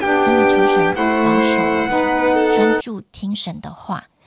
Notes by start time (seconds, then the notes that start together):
0.00 B3 D4 G4 G5
0.94 A3 E4 C5 F#5
1.88 B3 D#4 B4
2.34 A4